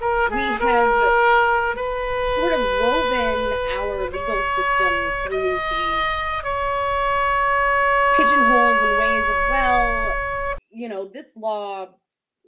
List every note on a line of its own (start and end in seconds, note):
0.00 0.29 A#4
0.30 0.59 G#4
0.59 1.75 A#4
1.75 4.11 B4
4.12 5.29 C#5
5.30 6.43 D#5
6.43 10.55 C#5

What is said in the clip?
we have sort of woven our legal system through these pigeonholes and ways of well you know, this law,